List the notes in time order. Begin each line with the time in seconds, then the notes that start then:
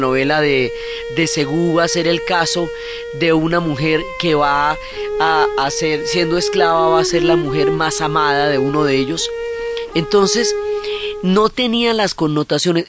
0.00 A#4
3.55 C5
4.93 G#4
5.66 A#4
6.37 G#4
6.74 F#4
7.10 F4
7.44 G4
7.82 G#4
9.19 A#4
9.91 G#4